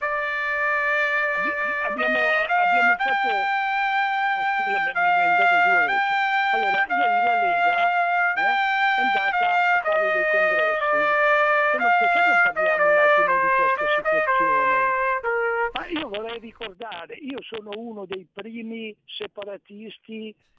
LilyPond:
\new Staff \with { instrumentName = "trumpet" } { \time 4/4 \tempo 4 = 122 d''1 | dis''4 f''4 g''2~ | g''2 f''2 | g''2 f''2~ |
f''4 g''2 f''4 | dis''2 d''2 | f''4. dis''8 d''4 c''4 | d''8 dis''8 c''2 ais'4 | }